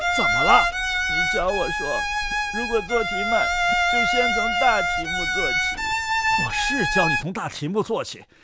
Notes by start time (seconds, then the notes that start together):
0.00 F5
0.71 F#5
1.48 G#5
2.88 F5
5.04 F#5
5.77 A5
6.50 G#5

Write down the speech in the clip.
怎么了？你教我说，如果做题慢，就先从大题目做起。我是教你从大题目做起，